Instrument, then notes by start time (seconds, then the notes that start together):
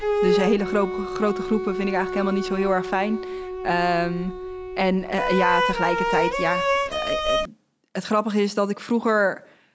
violin
0.00 G#4
0.57 F#4
5.16 B4
5.74 A#4
6.31 C#5
6.91 D#5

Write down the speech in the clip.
dus hele gro grote groepen vind ik eigenlijk helemaal niet zo heel erg fijn. Um, en ja, tegelijkertijd, ja, het grappige is dat ik vroeger